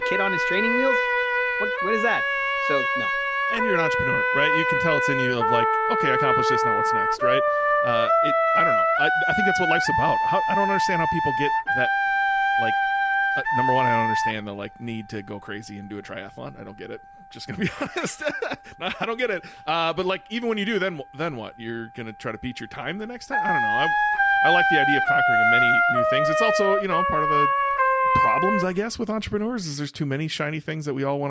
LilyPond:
\new Staff \with { instrumentName = "trumpet" } { \time 4/4 \tempo 4 = 67 b'2 cis''2 | b'2 a'2 | d''4 e''4 fis''4 a''4~ | a''4 g''2 a''4 |
g''1~ | g''1~ | g''2 gis''4 g''4 | f''4 dis''4 cis''4 c''4 | }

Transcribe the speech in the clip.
kid on his training wheels? What what is that? So no. And you're an entrepreneur, right? You can tell it's in you of like, okay, I accomplished this. Now what's next, right? Uh, it. I don't know. I I think that's what life's about. How I don't understand how people get that. Like, uh, number one, I don't understand the like need to go crazy and do a triathlon. I don't get it. Just gonna be honest. No, I don't get it. Uh, but like, even when you do, then then what? You're gonna try to beat your time the next time? I don't know. I I like the idea of conquering many new things. It's also you know part of the problems I guess with entrepreneurs is there's too many shiny things that we all want